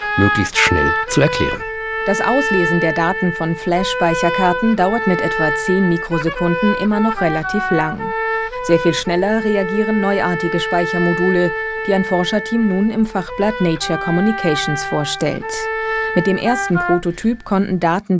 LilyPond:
\new Staff \with { instrumentName = "oboe" } { \time 4/4 \tempo 4 = 113 gis'4 a'4 b'4 a'4~ | a'2. b'4~ | b'4 a'2~ a'8 b'16 cis''16 | b'4 a'8 g'8 fis'4 a'4 |
b'4 a'2.~ | a'1~ | a'4 b'4 g'2~ | g'4 a'2 g'8 f'8 | }